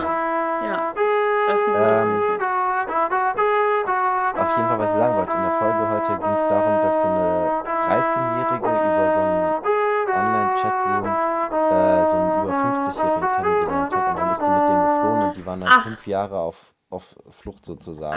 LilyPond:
\new Staff \with { instrumentName = "trombone" } { \time 4/4 \tempo 4 = 125 e'2 gis'2~ | gis'4 fis'4 e'8 fis'8 gis'4 | fis'4 e'4 dis'4 e'4~ | e'4 dis'2. |
e'2 dis'2 | gis'4 fis'2 e'4 | dis'2 cis'4 dis'8 fis'8 | gis'8 cis'8 fis'8 e'8 d'2 | }